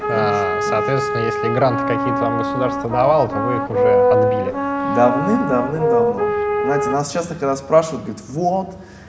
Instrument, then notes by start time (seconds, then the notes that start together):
trombone
0.00 G#4
1.64 C#4
2.90 D#4
3.28 C#4
3.70 B3
4.51 C#4
5.76 A#3
6.17 G#4